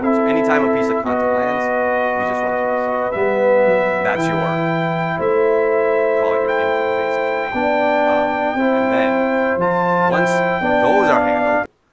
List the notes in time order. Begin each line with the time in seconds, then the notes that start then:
0.00 C4 E4 A4 E5
1.03 B3 F#4 B4 D#5
3.11 G3 B3 E5
3.65 F#3
4.14 E3 E4 G5
5.17 A3 C5 E5
6.47 G5
7.52 B3 D4 D5
8.54 C4 E4 C5
9.56 F3 F4 A5
10.11 E4 G5
10.60 B3 D4 D5
11.14 F5